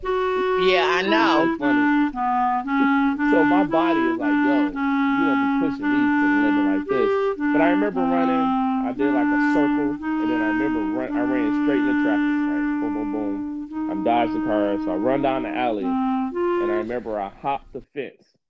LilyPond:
\new Staff \with { instrumentName = "clarinet" } { \time 4/4 \tempo 4 = 114 fis'2 e'4 d'4 | b4 cis'4 d'4 e'4 | d'4 cis'2 d'4~ | d'4 g'4 d'4 c'4~ |
c'4 d'2 dis'4~ | dis'4 d'2.~ | d'2 dis'2~ | dis'2 c'4 f'4 | }